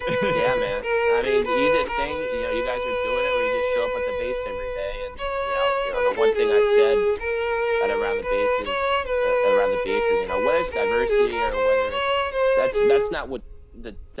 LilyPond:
\new Staff \with { instrumentName = "violin" } { \time 4/4 \tempo 4 = 146 b'2 ais'4 gis'8 b'8~ | b'8 ais'8 b'2.~ | b'1~ | b'8 cis''2 b'8 a'8 gis'8~ |
gis'4. ais'2~ ais'8 | b'4 cis''4 b'2 | ais'4 b'4 ais'4 gis'8 ais'8 | c''4 cis''4 c''4 gis'4 | }